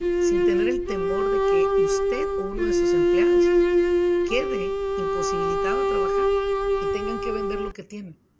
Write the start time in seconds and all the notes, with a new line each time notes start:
0.00 F4
0.86 G4
2.57 F4
4.28 G4